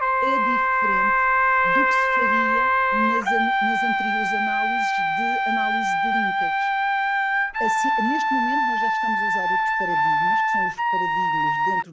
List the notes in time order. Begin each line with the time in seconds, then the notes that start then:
0.00 C5
3.24 G5
7.53 A5
10.76 A#5